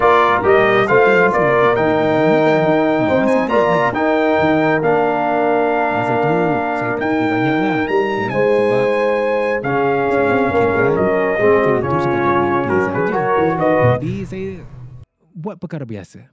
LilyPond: <<
  \new Staff \with { instrumentName = "trumpet" } { \time 4/4 \tempo 4 = 137 d''4 dis''4 f''4 d''4 | g''2.~ g''8 gis''8 | ais''4 g''2 f''4~ | f''1 |
g''2 ais''4 gis''4~ | gis''2 f''2~ | f''4 dis''2 cis''4~ | cis''4 ais'8 b'8 cis''4 dis''4 | }
  \new Staff \with { instrumentName = "horn" } { \time 4/4 ais'2 c''4 ais'4~ | ais'2. c''4 | d''4 ais'2.~ | ais'1~ |
ais'2. c''4~ | c''2 gis'2 | ais'2 gis'8 fis'8 f'4~ | f'4 fis'8 gis'8 ais'4 b'4 | }
  \new Staff \with { instrumentName = "trombone" } { \time 4/4 f'4 g'4 f'2 | dis'1 | f'4 dis'2 d'4~ | d'1 |
dis'1~ | dis'2 cis'2~ | cis'2 c'4 cis'4~ | cis'2 fis'2 | }
  \new Staff \with { instrumentName = "tuba" } { \time 4/4 ais4 g4 a4 ais4 | dis2 dis'4 c'4 | ais4 dis'4 dis4 ais4~ | ais1 |
dis'2 g4 gis4~ | gis2 cis4 cis'8 c'8 | ais8 gis8 fis4 gis4 cis4~ | cis4 fis4. e8 dis8 b,8 | }
>>